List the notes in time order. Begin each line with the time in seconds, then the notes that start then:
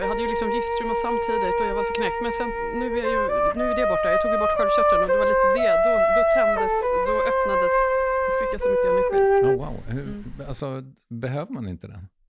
0.00 A#4
3.03 C5
3.28 D5
3.55 D#5
4.56 D5
5.07 C5
5.57 E5
6.56 A4
6.81 B4
7.05 C5
8.60 B4
9.09 G4